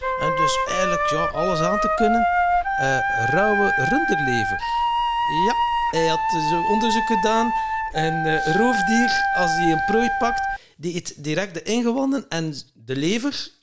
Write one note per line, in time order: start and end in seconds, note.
0.01 0.66 C5
0.66 1.32 D5
1.33 1.97 D#5
1.97 2.63 F5
2.63 4.60 G5
4.60 5.92 A#5
5.93 7.91 A5
7.93 10.56 G5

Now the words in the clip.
en dus eigenlijk ja, alles aan te kunnen. rauwe runderlever. Ja, hij had zo onderzoek gedaan. Een roofdier, als hij een prooi pakt, die eet direct de ingewanden en de lever.